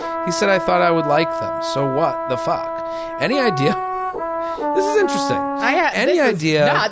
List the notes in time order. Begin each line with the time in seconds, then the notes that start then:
0.00 E4
3.31 F#4
4.16 E4
4.59 D4
4.98 C#4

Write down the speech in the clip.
He said I thought I would like them. So what the fuck? Any idea? This is interesting. I ha- Any this is idea Not